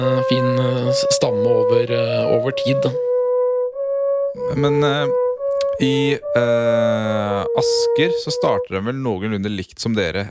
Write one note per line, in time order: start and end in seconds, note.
0.00 0.82 C5
0.82 1.24 C#5
1.25 1.87 B4
1.87 2.06 C#5
2.06 2.48 D#5
2.49 2.90 C#5
2.90 3.72 B4
3.72 4.34 C#5
4.36 4.55 B4
4.55 4.96 A4
4.96 5.36 B4
5.36 5.78 C#5
5.78 6.19 A4
6.22 7.02 D5
7.02 7.22 C#5
7.25 7.41 B4
7.41 8.24 A#4
8.25 8.67 B4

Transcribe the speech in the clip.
fin stamme over, over tid. Men i eh, Asker så starter de vel noenlunde likt som dere.